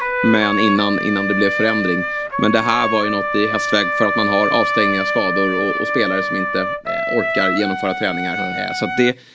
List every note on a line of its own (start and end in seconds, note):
0.00 0.38 B4
0.39 0.77 C#5
0.77 2.29 D5
2.31 3.02 C#5
3.02 6.82 D5
6.85 7.59 E5
7.59 9.11 F#5